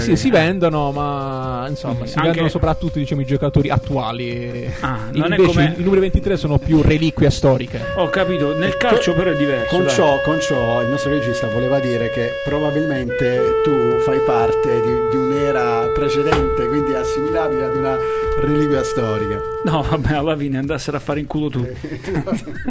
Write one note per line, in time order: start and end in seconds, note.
0.00 7.78 C5
7.79 13.07 C#5
13.07 13.35 B4
13.35 20.01 A4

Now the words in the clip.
Sì, sì, si vendono, ma insomma, Mm, si anche- vendono soprattutto diciamo, i giocatori attuali. Ah, non è Invece come- i numeri 23 sono più reliquie storiche. Ho capito, nel calcio però è diverso. Con ciò, con ciò il nostro regista voleva dire che probabilmente tu fai parte di, di un'era precedente, quindi assimilabile ad una reliquia storica. No, vabbè, alla fine andassero a fare in culo tutti.